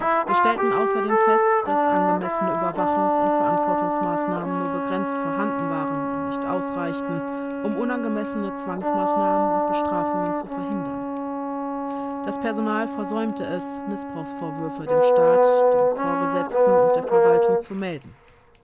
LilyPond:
\new Staff \with { instrumentName = "trombone" } { \time 4/4 \tempo 4 = 109 e'8 f'8 g'4 a'4 d'4 | e'4 d'2. | cis'1~ | cis'1 |
d'2. cis'4~ | cis'1~ | cis'2. b4~ | b4 cis'4 b4 ais4 | }